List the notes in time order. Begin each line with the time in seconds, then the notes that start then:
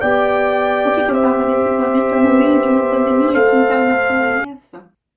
0.00 B3 G4 D5 G5
1.11 C4 C5 E5
2.25 B3
3.33 A3 A4 F5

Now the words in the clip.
por que, que eu estava nesse planeta no meio de uma pandemia. Que encarnação é essa?